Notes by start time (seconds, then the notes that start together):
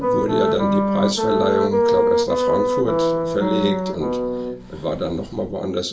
0.00 B3
0.27 A3
0.57 G3
1.15 A3
1.70 A#3
2.26 B3
2.84 E3
3.39 F#3
3.98 B2